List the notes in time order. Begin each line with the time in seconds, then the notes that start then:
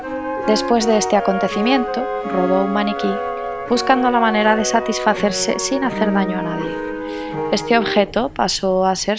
0.00 C4 D#4 C5 G#5
0.39 C#4 F4
0.75 D#4 F#4 A#4 F#5
1.11 A#4 C#5 F5
1.49 G#3 G#4 F#5
1.86 C5
2.21 C#4 C#5 F5
2.94 B3
3.69 A#3 F#4 F#5
4.42 B3 D#5
4.78 B4
5.12 F#3 A#4 C#5
5.86 G3 D#4 D#5
6.60 G#3 B4
6.96 G#4
7.32 D#3 A#4
7.70 G4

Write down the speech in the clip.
Después de este acontecimiento, robó un maniquí buscando la manera de satisfacerse sin hacer daño a nadie. Este objeto pasó a ser